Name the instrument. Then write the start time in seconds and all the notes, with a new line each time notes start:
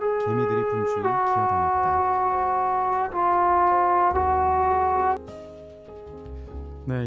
trombone
0.00 G#4
1.03 F#4
3.11 F4
4.14 F#4